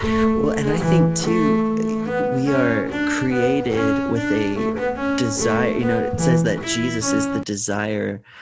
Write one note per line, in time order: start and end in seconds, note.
0.02 0.61 A3
0.61 0.82 G#3
0.82 1.23 E3
1.25 2.05 A3
2.05 2.46 B3
2.46 2.87 C#4
2.91 3.30 D4
3.30 3.71 B3
3.75 4.15 C#4
4.15 4.56 D4
4.56 4.76 A3
4.77 4.96 B3
4.96 5.37 C#4
5.40 5.81 A3
5.81 6.18 B3
6.18 6.59 E3
6.62 7.01 E4
7.01 7.43 C#4